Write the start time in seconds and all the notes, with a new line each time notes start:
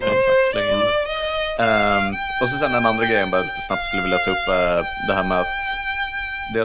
0.00 C5
0.52 D5
1.05 D#5
1.61 F5
2.11 G5
3.69 F5
4.77 G5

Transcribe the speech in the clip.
namn. Exakt. Släng in mm. det. Um, och så sen den andra grejen bara lite snabbt skulle vilja ta upp är det här med att det